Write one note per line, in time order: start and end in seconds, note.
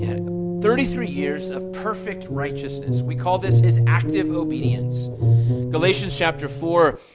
0.00 1.15 F3
1.15 2.29 F#3
2.29 2.86 C#3
2.86 3.44 B2
3.46 4.03 A#2
4.03 4.60 D#3
4.62 5.20 B2
5.20 5.47 A#2
5.47 5.76 B2
5.76 6.91 C#3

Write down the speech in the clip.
33 years of perfect righteousness. We call this his active obedience. Galatians chapter 4